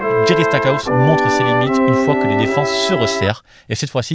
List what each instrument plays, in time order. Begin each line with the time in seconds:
0.00 tuba A3, trombone E4, horn A4, trumpet C5
0.85 tuba B3, trombone D4, horn G4, trumpet D5
1.66 trombone C4, tuba C4, trumpet E5
2.06 trombone D4
2.47 tuba C#4, trombone E4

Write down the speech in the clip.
Jerry Stackhouse montre ses limites une fois que les défenses se resserrent, et cette fois-ci,